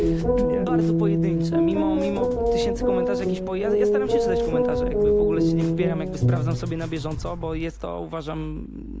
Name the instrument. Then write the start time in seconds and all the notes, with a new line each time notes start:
tuba
0.00 E3
0.23 B3
0.67 E3
1.51 E4
1.74 D#4
1.94 C#4
2.17 B3
2.35 A#3
2.81 B3
3.23 F#3
3.63 G#3
4.08 A#3
4.51 B3
4.92 G#3
5.36 E3
5.78 F#3
6.21 B2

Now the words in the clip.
czy nie? Bardzo pojedyncze, mimo, mimo tysięcy komentarzy jakieś po... Ja, ja staram się czytać komentarze, jakby w ogóle się nie wypieram, jakby sprawdzam sobie na bieżąco, bo jest to, uważam,